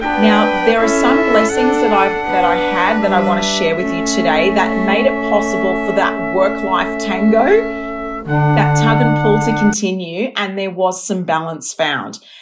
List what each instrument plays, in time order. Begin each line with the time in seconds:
0.00 double bass B3, saxophone D4, viola B4, trumpet G5
0.76 double bass C#4, saxophone E4, viola A4, trumpet E5
1.49 saxophone D4, double bass D4, trumpet F#5
2.24 double bass B3, viola B4
2.98 double bass G3, trumpet E5
3.74 double bass A3, saxophone C#4, viola A4
8.26 double bass D3, saxophone D4, trumpet F#5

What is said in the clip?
Now, there are some blessings that I've, that I had that I want to share with you today that made it possible for that work life tango that tug and pull to continue and there was some balance found.